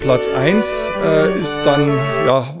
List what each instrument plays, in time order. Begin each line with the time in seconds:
0.00 cello D4, viola F#4, violin A4 D5
0.24 cello C#4
0.45 cello B3, violin B4
0.70 cello A3
0.92 cello G3, viola G4
1.14 cello F#3, violin C#5
1.40 cello D3, viola A4, violin D5 F#5
1.87 cello A3, violin C#5 E5
2.09 viola G4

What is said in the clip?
Platz 1 äh, ist dann ja